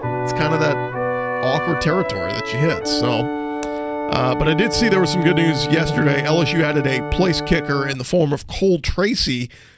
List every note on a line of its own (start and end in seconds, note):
0.00 0.94 B2
0.00 0.91 D4
0.00 0.92 F#4
0.00 0.95 B4
0.91 1.87 B3
0.91 1.85 F#4
0.91 2.33 B4
0.91 1.87 D5
1.86 2.81 C#4
1.86 2.79 E4
1.86 2.80 E5
2.35 7.95 A4
2.80 7.95 D4
2.80 4.69 D4
2.80 7.95 F#5
4.69 7.95 D3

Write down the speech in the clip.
It's kind of that awkward territory that you hit. So, uh, but I did see there was some good news yesterday. LSU added a place kicker in the form of Cole Tracy